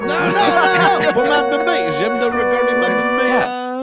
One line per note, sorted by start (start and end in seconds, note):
0.00 1.16 F#3
0.00 3.45 F#4
0.00 1.13 A#4
0.00 1.15 C#5
1.13 2.31 A#3
1.13 2.29 C#5
1.13 2.31 F#5
2.31 3.45 B3
2.31 3.45 B4
2.31 3.45 D5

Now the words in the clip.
Non, non, non, non, pour ma bébé. J'aime de regarder ma bébé. Yeah.